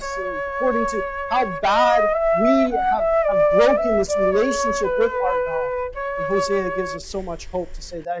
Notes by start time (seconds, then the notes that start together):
0.00 C#5
1.62 D#5
2.13 E5
2.70 F#5
2.97 E5
3.23 D5
3.77 E5
4.08 D5
4.31 C#5
4.83 B4
5.94 C#5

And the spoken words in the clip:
sins, according to how bad we have, have broken this relationship with our God. And Hosea gives us so much hope to say that